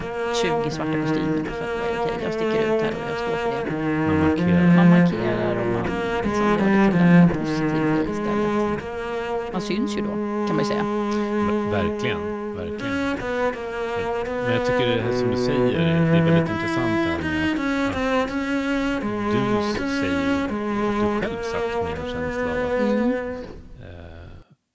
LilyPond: \new Staff \with { instrumentName = "cello" } { \time 4/4 \tempo 4 = 82 ais4 dis4 ais4 a4 | ais4 dis4 f4 ais,4 | ais8 gis8 g8 f8 dis4 gis4 | ais4 gis2.~ |
gis4. cis'8 b8 ais4 b8~ | b8 b,4 e4 e'4 dis'8 | cis'8 c'8 cis'4 gis4 cis'4 | gis4 ais4 b2 | }